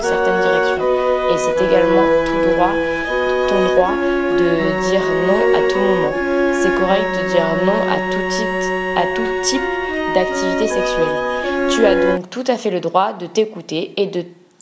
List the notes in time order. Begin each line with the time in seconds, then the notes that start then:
0.00 A#3 F#4 C#5 F#5
0.78 B3 B4 D#5
1.53 E3 E4 G#5
3.04 B3 F#4 D#5
3.81 C#4 F4 C#5
4.57 F#3 F#4 A#5
4.96 G#3
5.36 A#3
5.71 B3
6.10 C#4 F4 G#5
6.86 F#3 F#4 A#5
9.12 F#4
9.54 F4
9.88 D#4 D#5
10.28 C#4
10.68 B3 G#5
11.41 C#4 F4 C#5
11.80 B4